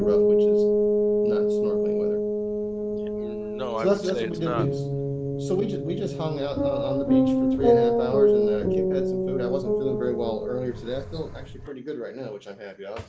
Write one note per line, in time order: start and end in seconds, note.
0.00 4.57 G#3
4.57 6.56 C#3
6.56 7.07 C#4
7.08 7.59 C4
7.62 8.10 A#3
8.10 8.61 G#3
8.63 9.64 F#3
9.64 10.65 G#3